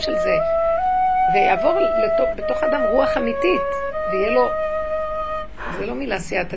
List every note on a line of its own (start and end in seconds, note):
0.00 0.39 D#5
0.39 0.77 E5
0.77 1.55 F#5
1.55 2.34 E5
2.38 3.15 D#5
3.15 3.91 C#5
3.91 5.49 D#5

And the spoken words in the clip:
של זה. ויעבור לתוך, בתוך אדם רוח אמיתית, ויהיה לו, זה לא מילה סייעתא